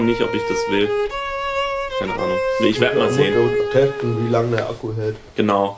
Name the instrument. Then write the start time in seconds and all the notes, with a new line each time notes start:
violin
0.00 A#4
0.83 G#4
1.10 C#5
1.90 C5
2.06 A#4
2.17 C5
2.73 G#4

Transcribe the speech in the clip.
nicht, ob ich das will. Keine Ahnung. Ich werde mal sehen. testen, wie lange der Akku hält. Genau.